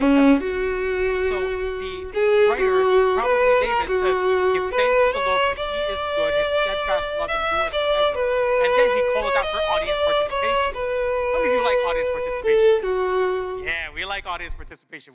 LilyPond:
\new Staff \with { instrumentName = "violin" } { \time 4/4 \tempo 4 = 140 cis'4 fis'2.~ | fis'4 gis'4 fis'4. b'8~ | b'8 ais'8 fis'2 b'4 | cis''4 d''2.~ |
d''4 e''4 d''4 b'4~ | b'4. cis''8 dis''4 d''4 | cis''4 b'2.~ | b'4 a'4 fis'2 | }